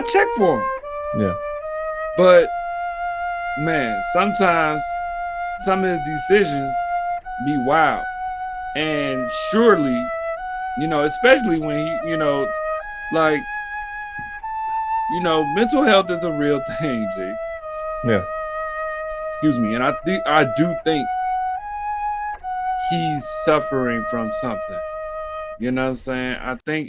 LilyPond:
\new Staff \with { instrumentName = "flute" } { \time 4/4 \tempo 4 = 75 ais'8 c''8 d''4 dis''4 f''4~ | f''2. fis''4 | f''4 fis''2 dis''4 | e''4 fis''4. e''8 dis''4 |
gis''2 a''4 gis''8 fis''8 | e''2 dis''2~ | dis''4 e''4 fis''4 gis''4 | fis''4 dis''2. | }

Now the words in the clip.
check for him. Yeah. But man, sometimes some of the decisions be wild. And surely, you know, especially when he, you know, like, you know, mental health is a real thing, G. Yeah. Excuse me. And I think I do think he's suffering from something. You know what I'm saying? I think